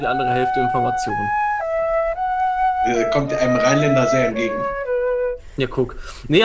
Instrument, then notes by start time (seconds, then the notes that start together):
flute
0.00 F#5
1.08 G#5
1.60 E5
2.14 F#5
2.94 E5
3.26 D#5
3.77 E5
4.32 C#5
4.85 B4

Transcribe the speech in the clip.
die andere Hälfte Information. Äh, kommt einem Rheinländer sehr entgegen. Ja, guck. Nee,